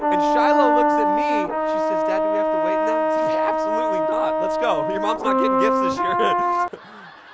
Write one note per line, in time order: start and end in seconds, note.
0.00 1.48 D4
1.49 5.19 D#4
5.23 5.96 C4
5.96 6.68 F4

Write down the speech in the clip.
and Shiloh looks at me. She says, Dad, do we have to wait that? I said, Absolutely not. Let's go. Your mom's not getting gifts this year.